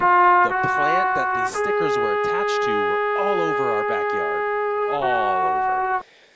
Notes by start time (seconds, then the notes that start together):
0.00 F4
0.50 F#4
1.53 G#4
5.01 F#4